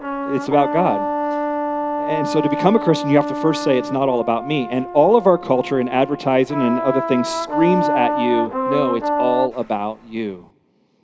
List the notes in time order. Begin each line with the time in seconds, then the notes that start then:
0.00 C#4
0.52 D4
4.00 F4
6.48 E4
7.48 D4
8.51 C4
9.00 D4